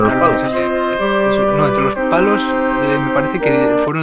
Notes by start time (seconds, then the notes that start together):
0.00 C4 D#4 G4 D#5
0.51 F4 C5
0.98 G3 G4 D5
1.46 B4
1.94 C4 D#4 G4 C5
3.39 A#3 D4 D5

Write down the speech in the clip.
los palos. no, entre los palos eh, me parece que fueron